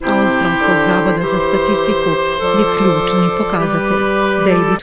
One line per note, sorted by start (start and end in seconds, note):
0.00 0.58 C3
0.00 1.21 E4
0.00 1.19 G4
0.00 2.40 C5
0.58 1.19 D3
1.19 2.40 E3
1.19 2.38 G4
1.19 3.59 C5
2.38 3.59 F3
2.38 3.58 A4
2.38 4.79 D5
3.58 4.79 G3
3.58 4.78 G4
3.58 4.48 B4
4.48 4.78 A4